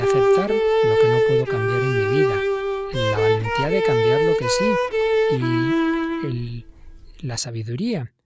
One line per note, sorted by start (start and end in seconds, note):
0.00 0.47 G4
0.47 1.45 A4
1.45 2.93 G4
2.94 3.15 C5
3.15 3.40 A4
3.43 3.68 A#4
3.68 4.41 A4
4.41 4.90 B4
4.90 5.40 A4
5.40 6.38 E4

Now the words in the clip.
aceptar lo que no puedo cambiar en mi vida, la valentía de cambiar lo que sí y el, la sabiduría